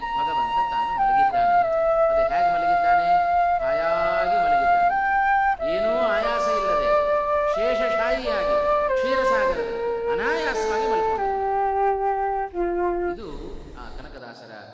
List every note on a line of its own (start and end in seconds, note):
0.00 0.97 A#5
0.97 1.30 G5
1.31 1.63 F5
1.63 2.28 E5
2.28 3.59 F5
3.59 4.24 E5
4.24 4.89 F5
4.89 5.55 G5
5.58 6.22 E5
6.22 7.53 D5
7.53 8.18 E5
8.24 8.88 D5
8.88 9.54 C5
9.55 10.53 A#4
10.53 11.17 A4
11.17 12.49 G4
12.52 13.18 F4